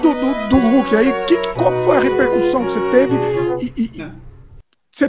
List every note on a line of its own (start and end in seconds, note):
0.00 0.51 B3
0.00 0.26 D#4
0.00 1.03 B4
0.00 0.53 D#5
0.26 0.50 E4
0.50 1.55 F#3
0.50 0.76 F#4
0.50 1.54 C#5
0.78 1.04 C#4
1.04 1.29 F#4
1.04 1.55 A#4
1.30 1.55 E4
1.54 2.05 B2
1.54 2.07 D#4
1.54 2.30 F#4
1.54 2.57 B4
2.05 2.56 G#3
2.05 2.58 B3
2.30 2.56 F4
2.56 3.08 F#3
2.56 3.08 C#4
2.56 3.33 F#4
2.56 3.09 A#4
3.08 3.33 B2
3.08 3.32 D4
3.08 3.61 G#4
3.32 3.59 C#3
3.32 3.45 C#4
3.32 3.60 F4
3.47 3.60 B3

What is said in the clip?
do, do, do Hulk, aí, que, qual foi a repercussão que você teve? E, e é. Você